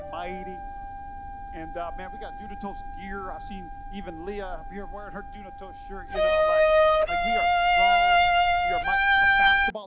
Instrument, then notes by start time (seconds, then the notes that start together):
violin
0.00 G5
6.14 D#5
7.07 F5
8.83 G5